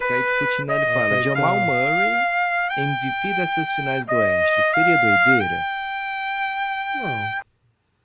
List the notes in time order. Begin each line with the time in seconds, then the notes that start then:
0.00 B4
0.68 D#5
1.35 F5
2.69 G5
4.07 D#5
4.73 F5
5.39 G5